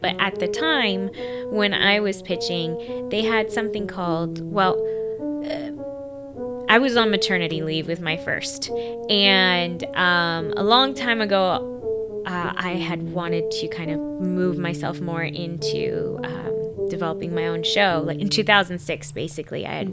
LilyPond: \new Staff \with { instrumentName = "tuba" } { \time 4/4 \tempo 4 = 104 fis8 gis8 ais4 b4 fis4 | ais4 b8 a8 gis8 fis8 e4 | a4 d'4 cis'4 b4 | a4 fis4 cis'4 ais4 |
b4 cis'4 gis4 cis'4 | b8 a8 gis8 fis8 e4 a4 | d'4 d2 a4 | b8 a8 g4 a4 d4 | }